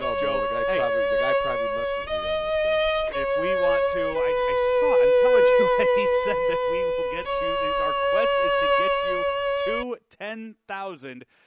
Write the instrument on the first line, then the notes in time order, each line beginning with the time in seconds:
violin
0.00 C#5
2.06 D#5
3.12 C#5
4.14 B4
7.25 C#5